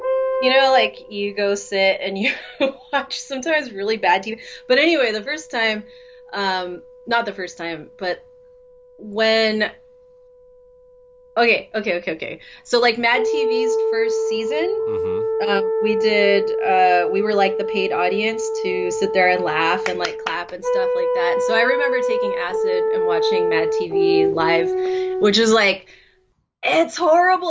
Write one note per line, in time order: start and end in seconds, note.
0.00 0.92 C5
0.92 13.11 B4
13.13 20.62 A4
20.62 22.49 B4
22.49 23.90 A4
23.90 24.37 G4
24.38 25.32 F#4